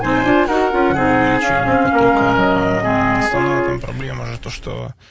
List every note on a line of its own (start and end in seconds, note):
0.00 0.24 C4
0.00 0.24 D#4
0.00 0.47 C5
0.00 0.45 G#5
0.24 0.47 D4
0.24 0.48 F4
0.45 0.71 D#4
0.45 0.71 F#4
0.45 0.94 A#4
0.45 1.39 F#5
0.71 0.96 C#4
0.71 0.94 F4
0.94 1.41 C4
0.94 1.42 D#4
0.94 1.88 G#4
1.40 1.65 C#4
1.40 2.81 C#4
1.40 2.34 F5
1.66 1.89 C4
1.92 2.12 A#3
1.92 2.83 A#4
2.12 2.36 G#3
2.35 2.82 F#3
2.35 3.29 D#5
2.81 3.28 G#3
2.81 3.28 C4
2.81 3.76 G#4
3.28 3.75 C#3
3.28 3.79 F4
3.28 3.79 C#5